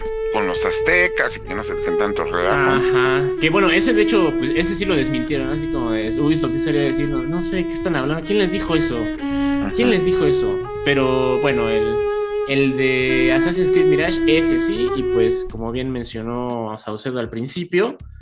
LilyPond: \new Staff \with { instrumentName = "viola" } { \time 4/4 \tempo 4 = 124 a'2. gis'4~ | gis'4 fis'2 e'4~ | e'2 dis'4 e'4~ | e'1~ |
e'4 dis'4 e'8 dis'8 cis'4 | fis'2 gis'2~ | gis'2. e'4 | fis'4 e'4. fis'16 g'16 fis'4 | }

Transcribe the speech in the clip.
con los aztecas y que no se dejen tanto relajo. Ajá, que bueno, ese de hecho, pues ese sí lo desmintieron, así como de Ubisoft sí salía a decir, no, no sé qué están hablando, ¿quién les dijo eso? ¿Quién les dijo eso? Pero bueno, el el de Assassin's Creed Mirage, ese sí, y pues como bien mencionó Saucedo al principio,